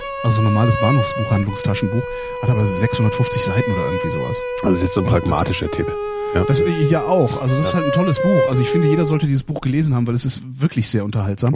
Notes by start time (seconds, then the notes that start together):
0.00 C#5
1.47 B4
5.63 G#4
7.47 C#5
8.16 C5
8.52 G#4